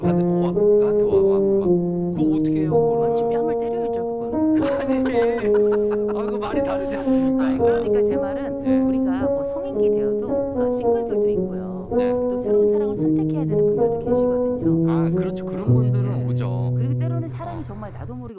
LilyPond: \new Staff \with { instrumentName = "tuba" } { \time 4/4 \tempo 4 = 111 f4 gis4 g4 f4 | dis4 ais2. | dis'8 cis'8 c'8 ais8 gis2 | cis'4 c'4 ais8 gis8 cis'4 |
c'4 cis'4 gis4 cis'8 b8 | ais8 gis8 fis4 b4 gis4 | dis4 gis8 ais8 b4 e4 | fis4 b,2. | }